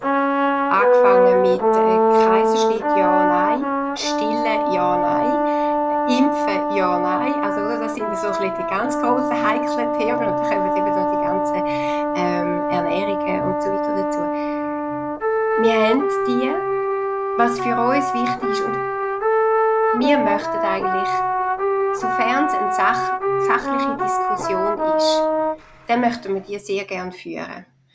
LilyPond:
\new Staff \with { instrumentName = "trombone" } { \time 4/4 \tempo 4 = 75 cis'4 b4 a4. d'8~ | d'8 cis'8 d'2.~ | d'2 e'4 d'4~ | d'1~ |
d'2. a'4 | g'2 fis'4 g'4 | a'4 d'8 e'8 fis'4 g'8 fis'8~ | fis'4 g'8 cis'8 fis'8 e'8 dis'4 | }